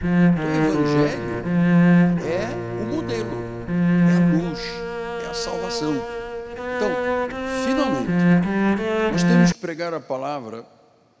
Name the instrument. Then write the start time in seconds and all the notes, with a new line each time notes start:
cello
0.02 F3
0.36 D#3
0.73 D3
1.11 A#2
1.44 F3
2.20 A#2
3.67 F3
4.40 A#3
6.56 B3
7.31 C4
8.06 F3
8.44 G3
8.77 A3
9.13 F3